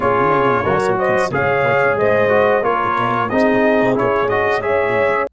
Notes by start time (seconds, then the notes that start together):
0.00 C#4 F4 G#4 C#5
0.62 F#3 F#4 A#4
0.98 C5 D#5
1.31 C#3 G#4 C#5 F5
1.95 G#3 C5 D#5
2.28 F#4
2.62 A#3 F4 A#4 C#5
3.29 C4 D#4 G#4 D#5
3.94 C#4 E4 C#5
4.28 F#4 D#5
4.61 G#4 C#5 E5